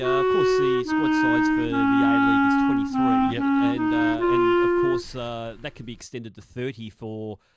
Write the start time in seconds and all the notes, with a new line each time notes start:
0.00 F#4
0.84 D#4
1.68 C#4
2.90 C4
3.36 C#4
3.74 D#4
4.17 F4